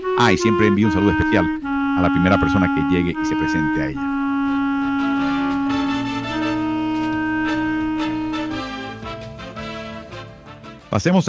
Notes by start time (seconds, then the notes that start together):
0.00 F#4
0.37 F4
0.80 D#4
1.61 C#4
3.12 D#4
3.93 C#4
6.29 D#4